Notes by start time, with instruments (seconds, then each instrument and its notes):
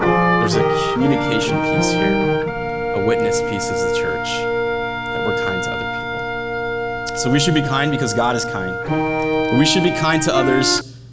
0.00 double bass F3, saxophone F4 G#4, oboe D5
0.49 double bass D#3, saxophone G4 A#4, oboe D#5
0.99 double bass A#3, saxophone D4, oboe F5
1.46 double bass D#3, saxophone D#4, oboe G5
1.74 double bass F3
1.98 double bass G3
2.22 double bass D#3
2.45 double bass A#3, saxophone D4, oboe F5
8.86 double bass D#3, saxophone D#4, oboe G5
9.83 double bass D#4
10.30 double bass D4, saxophone F4, oboe F5